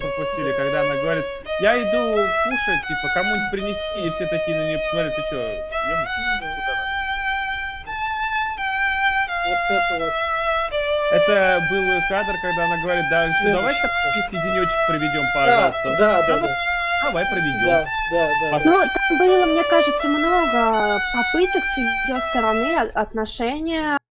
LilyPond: \new Staff \with { instrumentName = "violin" } { \time 4/4 \tempo 4 = 84 cis''2 dis''4 e''8 gis''8 | fis''4 dis''2. | e''8 fis''8 g''2 a''4 | g''4 f''4 e''4 d''4 |
g''4 a''4 g''4 f''4 | e''4 f''4 e''4 f''4 | g''4 a''4 g''4 d''4 | e''4 fis''4 g''4 e''4 | }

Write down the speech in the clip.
пропустили, да. когда она говорит, я иду кушать, типа, кому-нибудь принести, и все такие на нее посмотрели, ты что, ебнуш? Да. Куда нахуй?» Да. Вот это вот. Это был кадр, когда она говорит, да, что, давай так вместе денечек проведем, пожалуйста. да, да, да. давай проведем. Да, да, да. Ну, там было, мне кажется, много попыток с ее стороны отношения